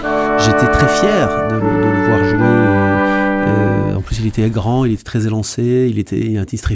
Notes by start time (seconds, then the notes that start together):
0.00 D3 A3 F#4 D5
1.58 F#3 D4 A4
2.38 G3 G4 B4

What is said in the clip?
j'étais très fier de le, de le voir jouer. Et, en plus, il était grand, il était très élancé, il était un tennis très